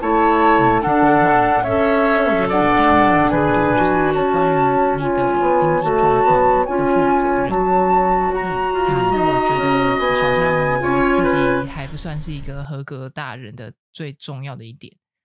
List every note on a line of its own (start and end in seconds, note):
0.00 0.84 A3
0.00 0.81 E4
0.00 0.81 C#5
0.00 0.82 A5
0.81 1.64 D4
0.81 1.63 A4
0.81 1.63 F#5
1.63 2.48 C#4
1.63 3.33 A4
1.63 2.47 C#5
1.63 2.46 E5
2.49 4.14 D4
2.49 3.31 D5
2.49 3.29 F#5
3.29 3.74 G#4
3.29 4.14 B4
3.29 4.12 G#5
3.76 5.00 F#4
4.14 5.39 C#4
4.14 9.11 C#5
4.14 4.97 A5
4.99 5.81 F4
4.99 5.81 G#5
5.40 5.82 B3
5.81 6.24 A3
5.81 6.65 F#4
5.81 6.64 A5
6.24 6.65 B3
6.65 7.48 C#4
6.65 7.48 F4
6.65 7.48 G#5
7.48 8.31 F#3
7.48 10.79 F#4
7.48 8.33 A5
8.32 8.73 F#4
8.32 9.98 A#5
8.73 9.14 F4
9.11 9.55 D#4
9.11 10.77 D#5
9.56 9.98 C#4
9.98 10.81 B3
9.98 11.65 G#5
10.79 11.64 C#4
10.79 11.63 F4
10.79 11.23 C#5
11.23 11.65 B4